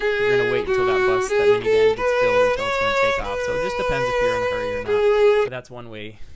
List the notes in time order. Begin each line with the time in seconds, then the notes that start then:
0.00 G#4
0.66 F#4
1.28 G#4
1.64 A4
1.96 B4
2.57 C#5
3.24 B4
4.86 G#4